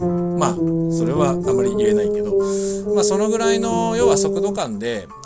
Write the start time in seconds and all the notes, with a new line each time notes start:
0.00 F3
0.56 E3
1.15 F3
1.44 G3
1.72 G#3
2.29 G3
2.84 G#3
3.41 G3
3.70 F3
3.99 G3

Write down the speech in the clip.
まあ、それはあまり言えないけど、まあ、そのぐらいの、要は速度感で